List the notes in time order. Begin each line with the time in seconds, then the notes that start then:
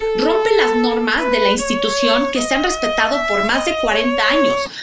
0.00 A4
1.18 B4
1.58 C#5
2.35 D#5
3.12 E5
3.51 D#5
3.90 C#5